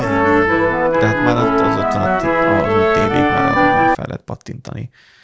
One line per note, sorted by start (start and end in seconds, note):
0.00 0.46 A3
0.00 0.22 C#4
0.00 0.89 A4
0.00 0.44 C#5
0.22 0.44 D4
0.46 1.30 E3
0.46 0.68 E4
0.46 1.35 B4
0.69 0.90 B3
0.90 1.12 E4
0.90 1.33 G#4
1.13 1.35 D4
1.30 1.74 A2
1.30 1.78 C#4
1.30 1.99 E4
1.30 1.76 A4
1.74 1.95 G#3
1.74 2.19 B3
1.74 3.08 E5
2.00 2.21 F#3
2.00 2.21 F#4
2.19 2.64 E3
2.19 2.63 E4
2.19 2.63 G#4
2.63 3.11 A3
2.63 3.51 A4
2.63 3.07 C#5
3.08 3.33 D4
3.08 3.95 D5
3.08 3.51 F#5
3.33 3.52 C#4
3.51 3.95 B3
3.51 3.73 D4
3.51 3.95 G5
3.74 3.95 E4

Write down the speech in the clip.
Igen, igen, igen. De hát már az, ott van az új tévék, már arra már fel lehet pattintani